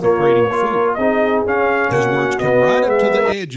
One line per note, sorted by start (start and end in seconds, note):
0.00 0.95 A#3
0.00 0.49 A#3
0.00 0.48 F4
0.00 0.94 C#5
0.50 0.98 F4
0.50 0.96 A#4
0.94 1.45 C4
0.94 1.46 D#4
0.94 1.91 G#4
0.94 1.41 D#5
1.45 1.89 C#4
1.45 2.41 C#4
1.45 1.92 F5
1.89 2.37 A#3
1.89 2.87 F#4
1.89 2.38 F#5
2.38 2.85 B3
2.38 3.24 B3
2.38 2.86 D#5
2.85 3.32 G#3
2.85 3.11 G#4
2.85 3.32 E5
3.11 3.32 A#4
3.25 3.32 D#4